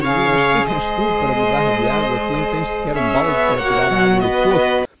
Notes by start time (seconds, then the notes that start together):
0.00 C#3 G#4 C#5 F5
0.66 G#3 C5 D#5
2.93 C#4 C#5 E5
3.24 B3
3.57 A#3 F#4 F#5
3.90 F#3
4.19 B3 B4 D#5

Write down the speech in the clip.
dizia, mas quem és tu para me dar de água se nem tens sequer um balde para tirar a água do poço?